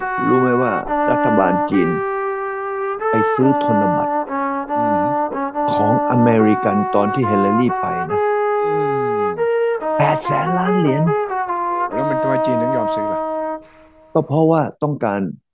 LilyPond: \new Staff \with { instrumentName = "trombone" } { \time 4/4 \tempo 4 = 141 fis'2 d'2 | g'2. a'4 | d'2 cis'4 d'4~ | d'8 cis'8 d'2 fis'4~ |
fis'4 f'4 fis'4 gis'4~ | gis'2 ais'4 dis'4 | f'8 fis'8 gis'8 dis'8 gis'8 fis'8 f'4 | dis'1 | }